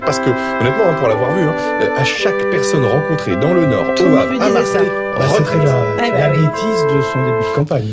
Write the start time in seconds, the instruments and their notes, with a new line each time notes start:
0.00 tuba C4, trombone E4, horn G4, trumpet C5
1.08 tuba B3, trombone D4, trumpet D5
1.62 horn A4
2.17 tuba G3, trombone G4, horn B4
3.28 tuba C4, horn C5, trumpet E5
4.33 horn B4
4.39 tuba G3, trumpet D5
5.44 tuba G#3, trombone E4, trumpet E5
6.52 tuba A3, horn A4, trumpet C5